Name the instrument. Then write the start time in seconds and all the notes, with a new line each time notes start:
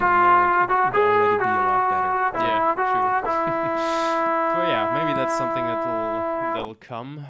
trombone
0.00 F4
0.68 F#4
0.93 G#4
1.40 F#4
2.33 E4
2.77 F#4
3.25 E4